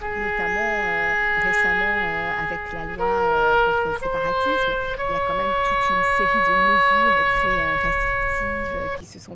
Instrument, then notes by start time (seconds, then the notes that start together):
oboe
0.00 G#4
2.98 A#4
4.01 C5
4.97 C#5